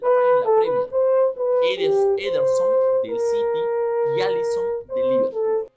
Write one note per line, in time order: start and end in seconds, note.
0.01 0.44 B4
0.44 0.64 A4
0.64 0.86 B4
0.91 1.35 C5
1.36 1.76 B4
1.76 2.21 G4
2.22 3.08 C5
3.08 4.86 A#4
4.88 5.32 C5
5.32 5.65 A4